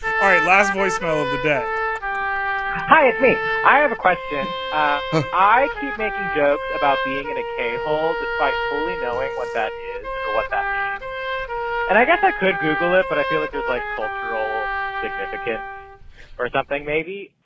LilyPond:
\new Staff \with { instrumentName = "oboe" } { \time 4/4 \tempo 4 = 120 a'4 g'8 a'8 b'4 a'4 | g'2 a'2 | c''2. ais'8 gis'8 | g'4 c''4. ais'4.~ |
ais'1 | c''4 g'4 c''4 ais'4 | gis'4 g'4 c''4 ais'8 gis'8 | g'1 | }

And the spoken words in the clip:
All right, last voicemail of the day. Hi, it's me. I have a question. Uh, I keep making jokes about being in a K-hole despite fully knowing what that is or what that means. And I guess I could Google it, but I feel like there's like cultural significance or something maybe.